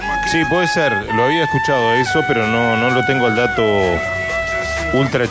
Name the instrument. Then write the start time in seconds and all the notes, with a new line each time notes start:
trumpet
0.00 G#5
1.07 A5
2.05 F#5
3.56 E5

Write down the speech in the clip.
Sí, puede ser. Lo había escuchado eso, pero no, no lo tengo al dato ultra